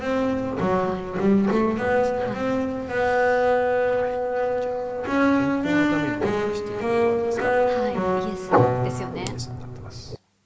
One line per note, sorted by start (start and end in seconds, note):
0.00 0.58 C4
0.60 1.17 F#3
1.20 1.48 G3
1.50 1.77 A3
1.77 2.34 B3
2.34 2.88 C4
2.88 5.05 B3
5.06 5.63 C#4
5.63 6.21 D4
6.23 6.80 G#3
6.80 7.38 A#3
7.40 7.95 B3
7.95 8.53 F#3
8.56 9.14 B2